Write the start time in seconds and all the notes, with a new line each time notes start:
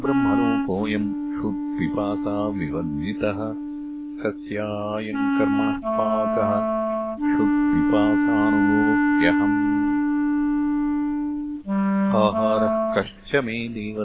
0.00 C#4
0.68 D4
5.10 C#4
5.81 A3
7.17 D4
11.64 G3
12.31 A3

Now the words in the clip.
ब्रह्मलोकोऽयम् क्षुत्पिपासा विवर्जितः। कस्यायम् कर्मणः पाकः। क्षुत्पिपासानुगो ह्यहम् आहारः कश्च मे देव